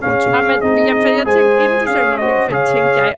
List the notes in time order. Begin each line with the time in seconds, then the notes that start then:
0.00 C#4 G#4 F5
0.61 C4 D#4 D#5
1.24 G#3 G#4 C5 G#5
1.86 C#4 C#5 F5
2.17 F#4 C5 D#5
2.49 C#3 G#4 C#5 F5